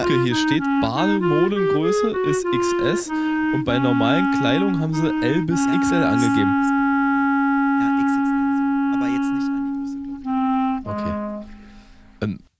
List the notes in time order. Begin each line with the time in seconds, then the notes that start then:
0.00 F4
0.28 D#4
0.57 C#4
0.94 D#4
1.19 F4
1.53 G4
1.80 G#4
2.11 F#4
2.41 F4
3.05 D#4
3.64 C#4
4.89 D#4
5.46 C#4
10.21 C4
10.82 G#3